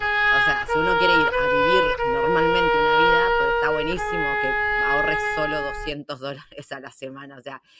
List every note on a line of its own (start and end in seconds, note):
0.00 0.64 G#4
0.68 1.31 A#4
1.31 1.97 B4
1.98 3.95 A#4
3.97 5.92 G#4